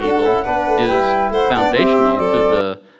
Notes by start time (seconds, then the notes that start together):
0.00 D4 F#4 A4 F#5
0.24 C#4 E4
0.44 B3 D4 B4
0.67 A3
0.87 G3 E4 G5
1.30 A3 C5 F#5
1.55 B3 D4 D5
1.73 C4 G4 E5
2.18 F#3 A4 D5